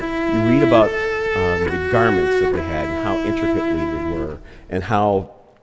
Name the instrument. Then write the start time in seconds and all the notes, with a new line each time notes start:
cello
0.00 E4
0.81 A4
1.68 F#4
2.56 E4